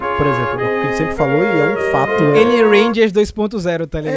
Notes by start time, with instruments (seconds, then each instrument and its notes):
0.00 tuba C#4, trombone F4, horn G#4, trumpet C#5
0.57 tuba C4, trombone G#4, trumpet D#5
1.16 tuba A#3, trombone A#4, horn C#5, trumpet F5
1.47 tuba G#3
1.75 tuba G3, trumpet D#5
2.06 tuba A3, trombone F4, horn C5
2.34 tuba A#3, horn A#4, trumpet C#5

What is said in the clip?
por exemplo, uma coisa que a gente sempre falou e é um fato. Um é, Alien Rangers 2.0, tá ligado?